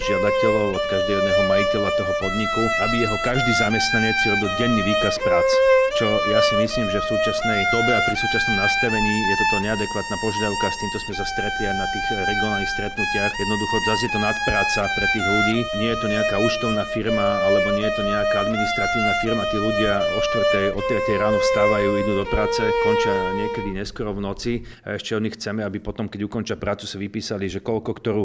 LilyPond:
\new Staff \with { instrumentName = "violin" } { \time 4/4 \tempo 4 = 81 c''4 d''2 e''4~ | e''8 f''8 g''4 dis''4 c''4 | d''4 dis''4 f''4 g''4 | a''4 ais''2 g''4~ |
g''4. gis''8 ais''4 gis''4 | g''8 f''8 dis''2 d''4 | dis''4 f''4 dis''4 d''4 | c''2 ais'2 | }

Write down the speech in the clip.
žiadateľov, od každého jedného majiteľa toho podniku, aby jeho každý zamestnanec si robil denný výkaz prác čo ja si myslím, že v súčasnej dobe a pri súčasnom nastavení je toto neadekvátna požiadavka. S týmto sme sa stretli aj na tých regionálnych stretnutiach. Jednoducho zase je to nadpráca pre tých ľudí. Nie je to nejaká účtovná firma alebo nie je to nejaká administratívna firma. Tí ľudia o 4. o 3. ráno vstávajú, idú do práce, končia niekedy neskoro v noci a ešte od nich chceme, aby potom, keď ukončia prácu, sa vypísali, že koľko ktorú